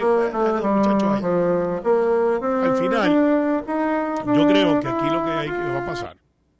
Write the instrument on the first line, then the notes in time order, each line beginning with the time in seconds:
bassoon
0.00 A#3
0.32 A3
0.61 G3
1.21 F3
1.83 A#3
2.40 C4
3.01 D4
3.67 D#4
4.25 D4
4.83 E4
5.45 F4